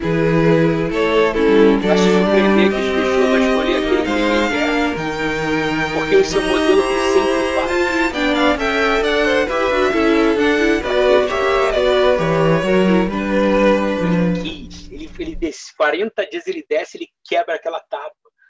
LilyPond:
<<
  \new Staff \with { instrumentName = "violin" } { \time 4/4 \tempo 4 = 133 b'2 cis''4 a'4 | d''2 dis''2~ | dis''4 f''2 g''4~ | g''2 ais''2~ |
ais''4 a''4 g''8 f''8 g''4 | fis''4 e''2 fis''4 | d''4 e''4 d''4 cis''4~ | cis''4 b'2. | }
  \new Staff \with { instrumentName = "violin" } { \time 4/4 gis'2 a'4 e'4 | a'4 g'2.~ | g'4 c''4 ais'2~ | ais'2 dis''4 c''4~ |
c''2 d''4 e''4 | d''8 c''8 b'4 a'2 | b'4 cis''4 b'2 | ais'4 b'2. | }
  \new Staff \with { instrumentName = "viola" } { \time 4/4 e'2. cis'4 | d'2 c'2 | dis'2 d'4 dis'4~ | dis'2 g'2~ |
g'4 f'8 e'8 d'4 a'4~ | a'4 g'8 fis'8 e'4 d'8 e'8 | fis'4 g'4 fis'4 g'4 | fis'8 e'8 d'2. | }
  \new Staff \with { instrumentName = "cello" } { \time 4/4 e2 a4~ a16 g8. | fis4 g4 c'2~ | c'8 ais8 gis4 ais4 dis4~ | dis2 dis'4 e'4~ |
e'4 f'4 b4 cis'4 | d'4 e'8 d'8 cis'4 d'4 | b4 ais4 b4 e4 | fis4 g2 f4 | }
>>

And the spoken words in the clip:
Vai se surpreender que Yeshua vai escolher aquele que ninguém quer. Porque esse é o modelo que ele sempre faz. Para aqueles que o querem. Ele quis. Ele, ele desce, 40 dias ele desce, ele quebra aquela tábua.